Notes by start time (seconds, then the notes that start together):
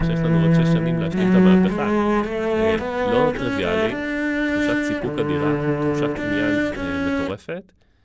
0.00 E3
1.12 F#3
1.69 G#3
2.24 A3
2.78 B3
3.36 C#4
3.63 A3
3.89 D4
5.04 D3
6.17 D4
6.75 C#4